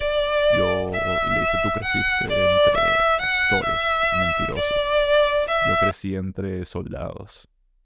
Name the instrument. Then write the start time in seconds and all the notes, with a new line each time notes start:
violin
0.00 D5
0.93 E5
1.81 F#5
2.29 D5
2.74 E5
3.19 F#5
3.61 E5
4.56 D5
5.47 E5